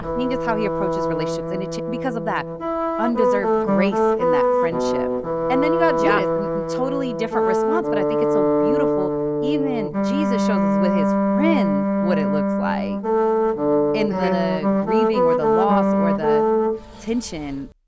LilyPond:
\new Staff \with { instrumentName = "bassoon" } { \time 4/4 \tempo 4 = 115 e1~ | e4 e'4 b8 a8 g8 a8 | b4 b,4 e2~ | e2 a4 d4~ |
d2. g4~ | g1~ | g4 a4 d4 fis4 | g8 a8 b8 a8 g4 a4 | }